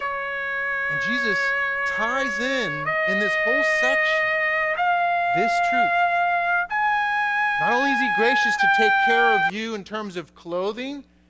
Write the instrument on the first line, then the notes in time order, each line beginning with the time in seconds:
trumpet
0.00 C#5
2.85 D#5
4.76 F5
6.69 G#5
8.58 G5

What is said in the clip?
And Jesus ties in, in this whole section, this truth Not only is He gracious to take care of you in terms of clothing